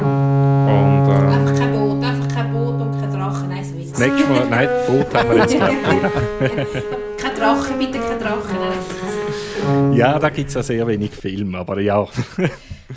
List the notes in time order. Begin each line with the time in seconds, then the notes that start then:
0.00 C#3
3.99 C#4
4.52 B3
5.13 A#3
5.66 G#3
7.37 C#4
7.64 C4
7.94 A#3
8.24 G#3
8.49 F#3
9.05 G#3
9.63 C#3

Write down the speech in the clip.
Und, ähm, einfach kein Boot, einfach kein Boot und kein Drachen. Nein, so das nächste Mal, nein, Boot haben wir jetzt glaube kein Drachen, bitte kein Drachen. Nein, Witz. Ja, da gibt es ja sehr wenig Filme, aber ja.